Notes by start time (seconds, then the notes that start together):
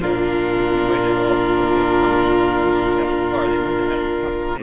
0.00 A#2 D4 F4 A#4